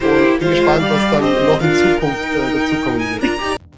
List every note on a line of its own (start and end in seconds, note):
0.00 0.42 A#3
0.00 0.41 E4
0.00 0.39 G4
0.00 0.38 C5
0.39 0.79 G#3
0.39 0.79 F4
0.39 0.79 C5
0.39 1.20 F5
0.79 1.19 G3
0.79 1.59 G4
0.79 1.19 D5
1.20 1.60 C4
1.20 1.60 C5
1.20 1.59 D#5
1.59 1.98 D4
1.59 2.00 F4
1.59 3.40 A#4
1.59 1.99 F5
1.98 3.18 D#4
1.98 3.20 D#4
1.98 2.98 G5
2.98 3.18 G#5
3.19 3.39 D4
3.19 3.38 F4
3.19 3.57 A#5
3.38 3.57 D#4
3.38 3.57 G4
3.38 3.57 D5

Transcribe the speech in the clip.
und bin gespannt, was dann noch in Zukunft äh, dazukommen wird.